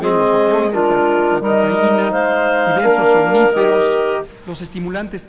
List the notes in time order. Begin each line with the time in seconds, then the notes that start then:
0.00 G#3 C4 G#4 D#5
0.72 D4 F4 A#4
1.40 G3 D#4 A#4 D#5
2.11 G#3 C5 F5
2.82 A#3 D4 A#4
3.52 D#3 G4 D#5